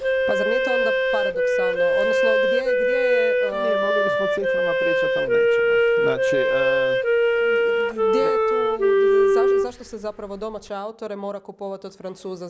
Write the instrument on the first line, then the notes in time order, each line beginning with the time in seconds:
clarinet
0.00 C5
1.34 B4
1.74 C5
2.64 B4
3.51 D5
4.40 C5
5.27 A#4
6.15 C5
7.03 A#4
7.95 A4
8.79 G4